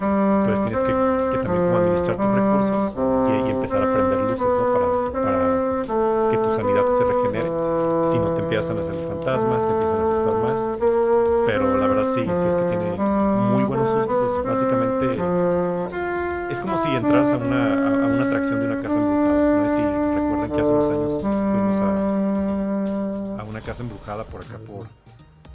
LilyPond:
\new Staff \with { instrumentName = "bassoon" } { \time 4/4 \tempo 4 = 82 g4 c'4 f4 g4 | c4 c'4 b4 c'4 | a4 b4 e2~ | e8. a2 ais4 c'16~ |
c'8. f4 g4 a8 b8 c'16~ | c'8. f4 f'4 e'8 d'8 cis'16~ | cis'4.~ cis'16 d'2~ d'16 | d4 g2. | }